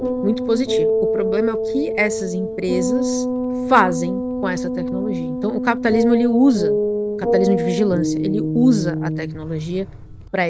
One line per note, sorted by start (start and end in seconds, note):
0.00 0.66 B3
0.66 2.67 A3
2.67 5.87 B3
5.90 6.54 A#3
6.54 7.22 G#3
7.22 7.90 A#3
7.91 9.26 D#3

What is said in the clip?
muito positiva. O problema é o que essas empresas fazem com essa tecnologia. Então, o capitalismo, ele usa, o capitalismo de vigilância, ele usa a tecnologia para